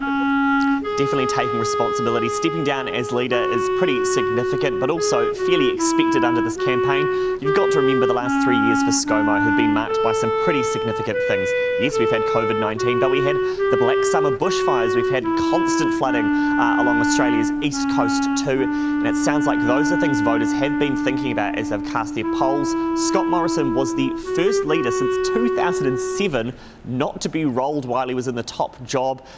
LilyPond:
\new Staff \with { instrumentName = "clarinet" } { \time 4/4 \tempo 4 = 73 cis'4 gis'2. | fis'2 gis'8 fis'8 e'4 | fis'4 g'4 cis'4 d'4 | a'4. b'4 a'4 fis'8~ |
fis'8 g'4 fis'4 e'4 d'8~ | d'4. cis'4 d'4.~ | d'2. e'4~ | e'4. fis'16 g'16 fis'2 | }